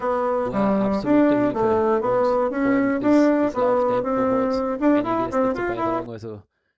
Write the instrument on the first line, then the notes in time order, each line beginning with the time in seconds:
bassoon
0.00 B3
0.52 G3
1.03 D4
1.53 A3
2.01 B3
2.50 C#4
3.01 D4
3.54 B3
4.02 C4
4.80 D4
5.03 E4
5.31 C4
5.54 F4
5.76 E4